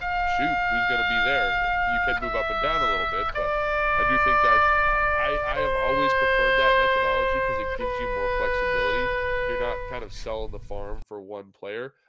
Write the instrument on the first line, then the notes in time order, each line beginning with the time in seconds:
oboe
0.00 F5
2.21 E5
3.34 D5
5.55 C5
7.79 B4